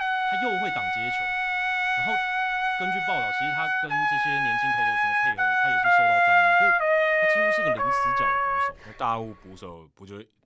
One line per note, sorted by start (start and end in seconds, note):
0.00 3.87 F#5
3.89 5.34 G#5
5.37 5.83 F#5
5.83 6.80 F5
6.80 7.76 D#5
7.77 8.74 C#5